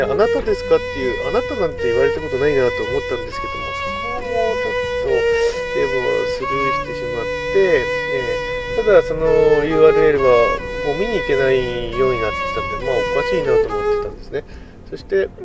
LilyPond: \new Staff \with { instrumentName = "viola" } { \time 4/4 \tempo 4 = 136 gis'8 ais'8 b'2. | ais'4 b'2~ b'8 cis''8~ | cis''4. b'2 ais'8~ | ais'8 b'2 cis''4 b'8~ |
b'1~ | b'4 a'4 gis'4 cis''4 | b'2. cis''4~ | cis''4 b'4. a'8 gis'4 | }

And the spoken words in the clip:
あなたですかっていうあなたなんて言われたことないなと思ったんですけどもそこもちょっと でもスルーしてしまって、えー、ただその URL はこう見に行けないようになってたんでまあおかしいなと思ってたんですね。そして